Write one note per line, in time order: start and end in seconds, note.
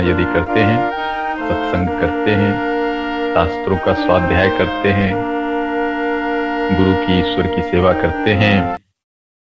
0.00 0.46 A#2
0.00 0.45 D4
0.00 0.46 F4
0.00 0.45 A#4
0.45 0.92 D4
0.45 0.91 F4
0.45 1.36 A#4
0.45 0.90 F5
0.90 1.85 D#4
0.90 1.38 D#4
0.90 1.36 G5
1.36 1.84 A3
1.36 1.82 C5
1.36 3.69 F5
1.85 3.70 A#3
1.85 3.69 D4
1.85 4.16 A#4
3.69 3.93 D#4
3.69 5.06 D#4
3.69 4.61 G5
3.93 4.16 D4
4.16 4.41 C4
4.16 5.08 C5
4.41 4.59 A#3
4.59 5.05 G#3
4.59 7.85 F5
5.06 7.86 A#3
5.06 7.83 D4
5.06 8.55 A#4
7.85 8.29 D#3
7.85 8.08 D#4
7.85 8.31 G5
8.09 8.30 D4
8.29 8.75 F3
8.29 8.76 C4
8.29 8.77 F5
8.56 8.77 A4